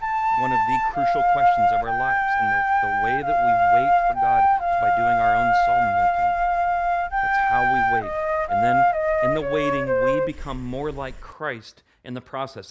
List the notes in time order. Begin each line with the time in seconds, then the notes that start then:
0.00 A5
0.92 F5
1.84 G5
3.21 F5
4.13 G5
4.59 F5
7.10 G5
8.01 D#5
8.47 F5
8.92 D#5
9.40 C#5
9.86 C5